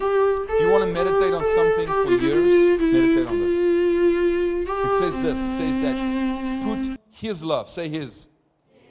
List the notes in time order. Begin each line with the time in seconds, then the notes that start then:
0.00 G4
0.48 A4
0.96 G4
1.39 A4
1.87 G4
2.08 F4
2.20 E4
2.32 F4
2.79 E4
3.29 F4
4.66 G4
5.11 C4